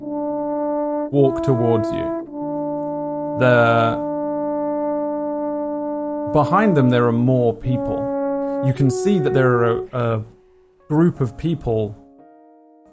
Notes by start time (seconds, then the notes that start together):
0.00 D4
1.12 E4
2.25 D4
7.62 C#4
8.75 F#4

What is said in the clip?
walk towards you. The behind them there are more people. You can see that there are a, a group of people